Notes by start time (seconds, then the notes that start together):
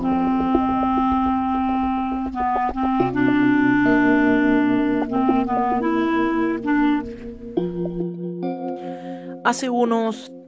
0.00 C4
2.33 B3
2.73 C4
3.12 D4
5.08 C4
5.45 B3
5.81 E4
6.63 D4